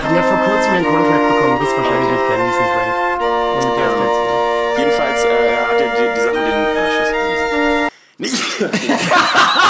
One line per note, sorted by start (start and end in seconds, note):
0.00 0.79 C4
0.00 0.79 D#4
0.00 0.77 C5
0.00 0.82 A5
0.77 1.60 D4
0.77 1.58 F4
0.77 1.56 A#4
0.77 2.37 A#5
1.58 2.39 E4
1.58 2.37 G4
1.58 3.19 C5
2.37 4.74 F4
2.37 3.18 F4
2.37 3.16 A5
3.18 6.31 A#3
3.18 6.33 D5
3.18 4.75 A#5
4.75 7.89 A#4
4.75 6.33 F5
6.31 7.49 D#4
6.31 7.12 D#5
6.31 6.74 G5
6.74 7.13 G#5
7.12 7.89 F5
7.12 7.89 A#5
7.50 7.89 D4